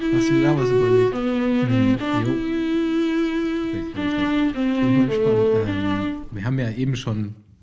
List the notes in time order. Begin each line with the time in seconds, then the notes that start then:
0.00 E4
0.57 F#4
1.11 B3
1.67 C4
1.99 D4
2.23 E4
3.96 D4
4.54 C4
5.08 A3
5.66 D4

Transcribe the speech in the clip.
Hast du dir da was überlegt? Mm, jo. Tatsächlich habe ich das. Bin ich mal gespannt. Ähm, wir haben ja eben schon